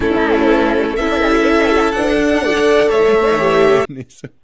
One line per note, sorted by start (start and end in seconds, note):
0.00 0.96 A3
0.00 0.97 C#4
0.00 0.97 E4
0.00 0.96 A4
0.96 1.93 C#4
0.96 1.96 E4
0.96 2.43 A4
0.96 1.92 E5
1.92 2.90 D4
1.92 2.42 D4
1.92 2.89 F#5
2.42 3.38 A4
2.42 2.89 D5
2.89 3.85 A3
2.89 3.85 C#5
2.89 3.85 E5
3.38 3.85 G4